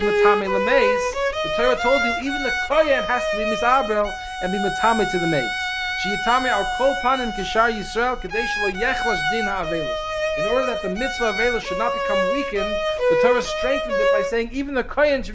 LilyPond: \new Staff \with { instrumentName = "violin" } { \time 4/4 \tempo 4 = 134 gis'4 b'4. cis''8 dis''4 | f''4 fis''4 dis''2~ | dis''4 fis''2.~ | fis''1~ |
fis''2~ fis''8 gis''4 fis''8~ | fis''4. dis''2~ dis''8~ | dis''8 fis''4. cis''2 | dis''4 b'4 dis''4 cis''4 | }